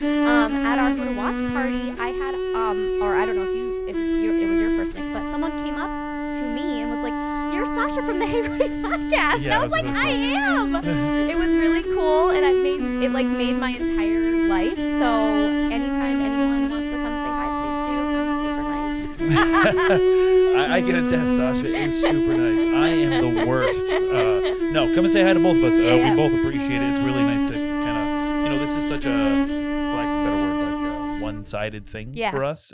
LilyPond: \new Staff \with { instrumentName = "viola" } { \time 4/4 \tempo 4 = 61 d'8 cis'8 b4 fis'2 | e'4 d'2.~ | d'2 cis'4 d'8 e'8 | fis'4 b4 e'4 d'4 |
cis'4 d'2~ d'8 e'8 | fis'4 b4 e'2 | fis'4 e'2 cis'4 | d'4. cis'8 d'2 | }